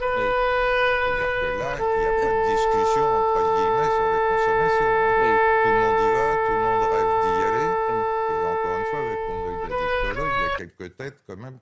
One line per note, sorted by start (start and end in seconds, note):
0.00 1.76 B4
1.78 9.69 A4
9.69 10.14 B4
10.14 10.58 C#5